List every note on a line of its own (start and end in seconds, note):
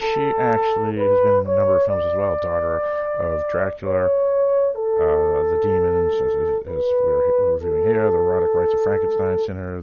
0.00 0.95 A4
0.97 1.44 B4
1.45 1.88 C#5
1.88 3.79 D5
3.82 4.74 C#5
4.74 6.65 A4
6.67 7.60 B4
7.60 9.51 A4